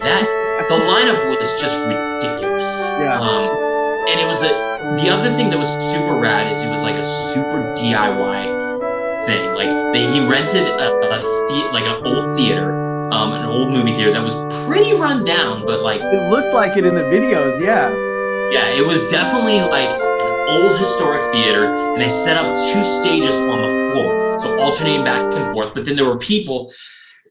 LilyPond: <<
  \new Staff \with { instrumentName = "trumpet" } { \time 4/4 \tempo 4 = 75 e''2 fis''4 g''4 | a''4. g''8 fis''2~ | fis''2. e''4 | fis''4 e''8 d''8 cis''4 d''4~ |
d''1 | g''4 dis''4 d''2 | g''4 f''4 d''4 f''4~ | f''4 dis''4. d''16 c''16 ais'4 | }
  \new Staff \with { instrumentName = "horn" } { \time 4/4 cis''2 d''2~ | d''4 cis''4 a'2~ | a'2 b'4. a'8~ | a'4 b'4 a'2~ |
a'2. b'8 c''8 | d''4 c''4 b'2 | c''2 ais'4 a'4 | g'2 a'4 g'4 | }
  \new Staff \with { instrumentName = "trombone" } { \time 4/4 a'2. g'8 fis'8 | e'8 d'8 e'4 d'2~ | d'2. e'4 | d'8 cis'8 b4 e'4 fis'4~ |
fis'2. g'4~ | g'1 | dis'4 f'2~ f'8 dis'8 | d'4 c'4 a4 d'4 | }
  \new Staff \with { instrumentName = "tuba" } { \time 4/4 a2 d'4 g4 | a2 d2~ | d4 d'8 cis'8 b4 cis'4 | d'4 gis4 a4 d4~ |
d2. g8 a8 | b8 g8 c'4 g2 | c'8 ais8 a4 ais4 d'8 c'8 | b4 c'4 fis4 g4 | }
>>